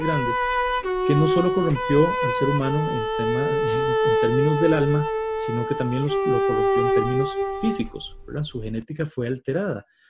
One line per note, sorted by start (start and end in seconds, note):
0.00 0.83 B4
0.83 1.70 F#4
1.74 2.61 B4
2.61 6.07 A4
6.07 7.81 G4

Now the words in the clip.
grande que no solo corrompió al ser humano en, tema, en, términos del alma, sino que también lo corrompió en términos físicos. ¿verdad? Su genética fue alterada.